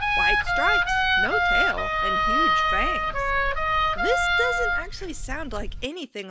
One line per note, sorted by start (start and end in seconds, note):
0.00 0.43 G#5
0.46 0.85 F5
0.85 1.28 F#5
1.30 1.73 F5
1.77 3.13 D#5
3.13 3.55 C#5
3.55 3.97 D#5
3.97 4.82 F5